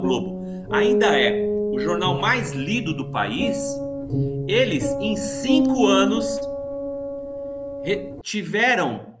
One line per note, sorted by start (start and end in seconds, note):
0.00 0.68 F#3
0.69 2.05 G#3
2.05 3.38 C#3
3.38 4.06 C#4
4.12 4.80 C#3
4.80 5.45 C#4
5.45 6.13 C4
6.13 8.17 C#4